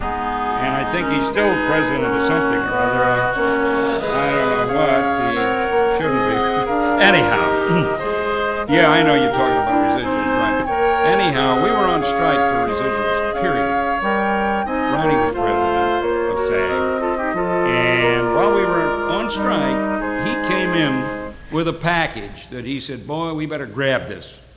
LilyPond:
<<
  \new Staff \with { instrumentName = "flute" } { \time 4/4 \tempo 4 = 90 gis'4. ais'8 b'4 cis''4 | dis''4 cis''4 dis''4 f''4 | fis''4 gis''8 fis''8 f''4 dis''4~ | dis''4 f''4 g''4 gis''4 |
g''4 fis''4 f''4 dis''4 | f''4 g''4 gis''8 g''8 f''4 | cis''4 dis''2 d''4~ | d''4 dis''4 c''2 | }
  \new Staff \with { instrumentName = "oboe" } { \time 4/4 dis'2 gis'4 fis'4~ | fis'2 b'4 cis''4~ | cis''4 dis''4 ais'2 | c''4 ais'2 c''4 |
cis''4 dis''4 cis''4 c''4 | cis''2 dis''8 cis''8 c''4~ | c''8 ais'4 a'16 g'16 a'4 ais'4~ | ais'2 gis'2 | }
  \new Staff \with { instrumentName = "clarinet" } { \time 4/4 b4. cis'8 dis'4 cis'4 | b4 cis'4 gis'2 | ais'4 gis'4. f'8 g'4 | gis'4 d'4 g'8 e'8 dis'4 |
ais'4 gis'2.~ | gis'4 ais'4 dis'4 f'4~ | f'8 fis'4 f'16 dis'16 f'2~ | f'4 dis'2. | }
  \new Staff \with { instrumentName = "bassoon" } { \time 4/4 gis2. ais4 | b4 ais4 gis4 cis'4 | c'8 ais8 c'4 d'4 dis'4 | gis4 ais4 dis'8 d'8 c'4 |
ais4 c'4 cis'4 gis4 | cis'4 g4 c'8 ais8 a4 | ais4 c'4 f4 ais4 | gis4 g4 gis2 | }
>>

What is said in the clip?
And I think he's still president of something or other. I, I don't know what. He shouldn't be. Anyhow, yeah, I know you're talking about residuals, right? Anyhow, we were on strike for residuals, period. Ronnie was president of SAG. And while we were on strike, he came in with a package that he said, Boy, we better grab this.